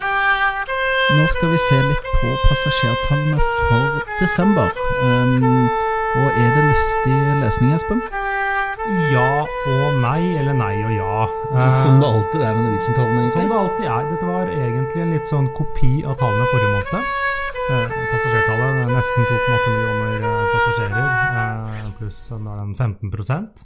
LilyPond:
\new Staff \with { instrumentName = "oboe" } { \time 4/4 \tempo 4 = 89 g'4 c''4 b'4 c''4~ | c''4 ais'4 gis'8 a'8 b'4 | a'1 | g'4 a'4 b'4 a'4~ |
a'1~ | a'1 | b'4 cis''4 b'8 a'4. | b'2 ais'4 fis'4 | }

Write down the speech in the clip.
Nå skal vi se litt på passasjertallene for desember. Og er det lystig lesning, Espen? Ja og nei, eller nei og ja. Eh, Som det alltid er med Norwegian-tallene, egentlig. Som det alltid er. Dette var egentlig en litt sånn kopi av tallene forrige måned. Eh, passasjertallet er nesten 2,8 millioner eh, passasjerer, eh, pluss nå er den 15